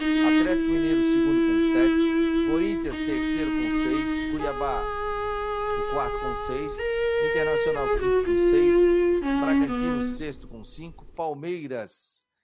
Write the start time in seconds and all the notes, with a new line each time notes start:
0.00 D#4
0.46 E4
2.92 D#4
4.39 G#4
6.79 A#4
7.75 G#4
8.00 F#4
8.25 F4
9.22 C#4
9.67 B3